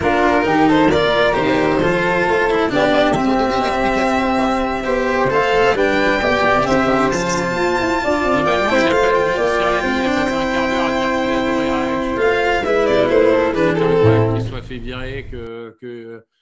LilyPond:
<<
  \new Staff \with { instrumentName = "violin" } { \time 4/4 \tempo 4 = 133 ais'4. c''8 d''4 c''4~ | c''2 d''4 e''4~ | e''2.~ e''8. f''16~ | f''8. g''2 e''4 a''16~ |
a''2~ a''8. g''4 f''16~ | f''16 g''2.~ g''8.~ | g''2. f''4 | e''8 d''8 c''4 b'8 a'4. | }
  \new Staff \with { instrumentName = "flute" } { \time 4/4 f'4 g'8 a'8 ais'2 | a'2 g'2~ | g'2~ g'8. c''4~ c''16~ | c''8. b'4 d''4 c''4~ c''16~ |
c''4.~ c''16 d''4. c''8.~ | c''8. d''4 c''2~ c''16~ | c''1 | b'4. a'8 gis'4 e'4 | }
  \new Staff \with { instrumentName = "cello" } { \time 4/4 d'4 dis'4 f'4 g'4 | f'4. e'8 d'4 c'4~ | c'2~ c'8. g'4 a'16~ | a'8. d'4 g'2 f'16~ |
f'2.~ f'16 e'8 f'16~ | f'2~ f'16 d'8 e'4~ e'16~ | e'2. f'4 | e'2 d'8 c'4. | }
  \new Staff \with { instrumentName = "tuba" } { \time 4/4 ais4 dis4 ais4 dis4 | f4 a4 b4 c'4~ | c'2~ c'8. b4 a16~ | a8. g4 b4 c'4 f16~ |
f8. f'8 e'8 d'8 c'8 ais8 c'8 a16~ | a8. ais4 c'2~ c'16~ | c'2. a4 | gis4 a4 e4 a,4 | }
>>